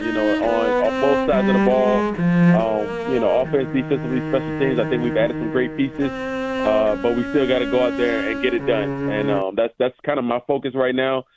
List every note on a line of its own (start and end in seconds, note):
0.00 0.43 D#4
0.46 0.85 B3
0.85 1.28 C4
1.32 1.70 G3
1.70 2.13 G#3
2.17 2.60 F3
2.60 3.44 A#3
3.44 6.00 D#3
6.00 6.86 C4
6.87 8.59 C#4
8.59 9.42 C#3